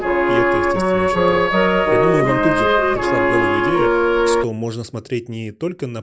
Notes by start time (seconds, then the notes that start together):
0.00 C#3 F4 G#4 C#5
0.74 F#3 F#4 C#5
1.11 F3 G#4
1.50 F#3 A#4 D#5
1.85 D#3 F#4
2.22 G#3 D#4 C5
2.60 G#4
2.78 F#4
2.95 C#3 F4 G#4 C#5
3.73 A#3 A#4